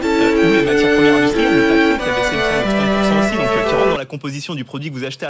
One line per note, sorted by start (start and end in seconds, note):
0.00 0.63 C#4
0.00 0.66 E4
0.00 1.98 A4
0.00 0.35 A5
0.36 0.65 G5
0.63 1.29 D4
0.63 1.31 F#5
0.71 1.34 D4
1.34 1.99 C#4
1.34 1.97 E4
1.34 1.99 G5
1.97 2.31 B3
1.97 3.29 B4
1.97 3.29 D5
1.97 2.65 F#5
2.31 2.63 A3
2.63 3.29 G3
2.63 3.96 E5
3.29 3.95 A3
3.29 3.63 A4
3.29 3.65 C#5
3.63 3.96 G4
3.63 3.96 B4